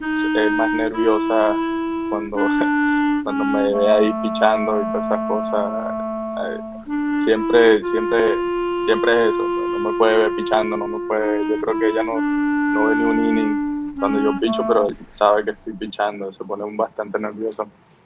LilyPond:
\new Staff \with { instrumentName = "clarinet" } { \time 4/4 \tempo 4 = 129 dis'2 e'2~ | e'4 d'2 cis'4 | a1~ | a2~ a8. d'4 e'16~ |
e'8. f'2.~ f'16~ | f'1 | dis'4 e'4 d'2~ | d'2 cis'4 a4 | }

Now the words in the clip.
es más nerviosa cuando, cuando me ve ahí pichando y todas esas cosas. Eh, siempre, siempre, siempre es eso, pues, no me puede ver pichando, no me puede, yo creo que ella no, no ve ni un inning cuando yo picho, pero sabe que estoy pichando, se pone bastante nerviosa